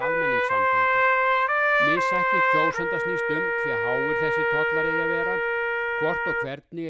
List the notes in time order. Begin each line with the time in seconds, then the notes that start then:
0.00 B4
0.49 C5
1.48 D5
1.96 C5
2.73 A#4